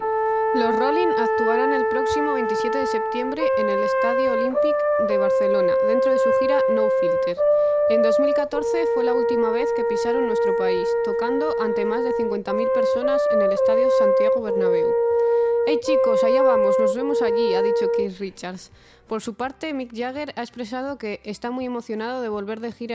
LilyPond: \new Staff \with { instrumentName = "horn" } { \time 4/4 \tempo 4 = 106 a'1~ | a'2 c''2 | d''4 c''2.~ | c''4 d''2 ais'4~ |
ais'1~ | ais'2 c''4 d''4 | c''4. ais'2~ ais'8 | c''2 ais'2 | }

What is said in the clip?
Los Rolling actuarán el próximo 27 de septiembre en el Estadio Olympic de Barcelona, dentro de su gira No Filter. En 2014 fue la última vez que pisaron nuestro país, tocando ante más de 50.000 personas en el Estadio Santiago Bernabéu. Hey chicos, allá vamos, nos vemos allí, ha dicho Keith Richards. Por su parte, Mick Jagger ha expresado que está muy emocionado de volver de gira